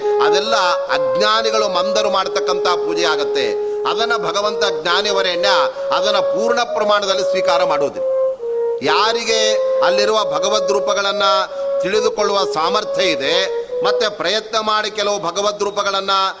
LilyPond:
\new Staff \with { instrumentName = "horn" } { \time 4/4 \tempo 4 = 136 gis'4 cis''4 c''4 cis''4~ | cis''4 gis'2.~ | gis'2 ais'4 gis'8 ais'8 | c''4 cis''2 dis''4 |
cis''2 c''4 ais'4 | gis'8 ais'8 c''2 cis''4~ | cis''4 dis''4 cis''4 b'8 a'8 | gis'8 b'8 cis''4 b'8 ais'8 b'4 | }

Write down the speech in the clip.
ಅದೆಲ್ಲ ಅಜ್ಞಾನಿಗಳು ಮಂದರು ಮಾಡತಕ್ಕಂಥ ಪೂಜೆ ಆಗುತ್ತೆ. ಅದನ್ನು ಭಗವಂತ ಜ್ಞಾನಿವರೇಣ್ಯ ಅದನ್ನು ಪೂರ್ಣ ಪ್ರಮಾಣದಲ್ಲಿ ಸ್ವೀಕಾರ ಮಾಡೋದಿಲ್ಲ. ಯಾರಿಗೆ ಅಲ್ಲಿರುವ ಭಗವದ್ ರೂಪಗಳನ್ನು ತಿಳಿದುಕೊಳ್ಳುವ ಸಾಮರ್ಥ್ಯ ಇದೆ ಮತ್ತು ಪ್ರಯತ್ನ ಮಾಡಿ ಕೆಲವು ಭಗವದ್ ರೂಪಗಳನ್ನು